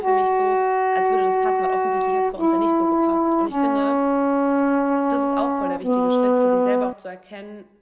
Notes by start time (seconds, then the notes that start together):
0.00 F#4
2.35 E4
3.48 C#4
5.81 B3